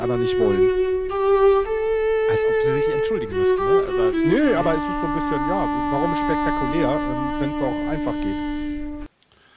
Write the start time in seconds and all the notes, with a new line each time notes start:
0.00 F#4
1.09 G4
1.65 A4
3.31 F#4
3.57 G4
3.88 F#4
4.13 E4
4.41 D4